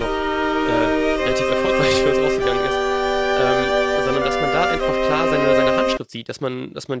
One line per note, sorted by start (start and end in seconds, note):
0.00 1.19 D#4
0.00 5.97 G4
0.00 1.17 A#4
0.00 2.39 D#5
1.17 2.39 C4
1.17 2.37 C5
2.39 4.81 B3
2.39 4.79 D5
2.39 4.19 G5
4.20 4.79 F5
4.79 5.97 C4
4.79 5.97 C5
4.79 5.97 D#5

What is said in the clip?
noch äh, relativ erfolgreich für uns ausgegangen ist, ähm, sondern dass man da einfach klar seine, seine Handschrift sieht, dass man, dass man